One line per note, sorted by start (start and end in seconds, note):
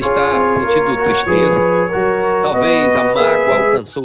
0.00 0.31 C#4
0.00 0.96 F4
0.00 0.63 G#4
0.00 2.50 C#5
0.31 0.61 C4
0.61 1.25 A#3
0.61 1.26 A#4
0.97 1.26 F#4
1.26 1.89 F3
1.26 1.90 G#4
1.26 1.88 B4
1.88 3.17 F#4
1.88 2.51 A#4
1.94 2.54 F#3
2.52 3.16 B3
2.52 3.78 B4
2.52 3.15 D#5
3.15 3.48 A#3
3.15 3.78 G#4
3.15 3.78 E5
3.49 3.78 G#3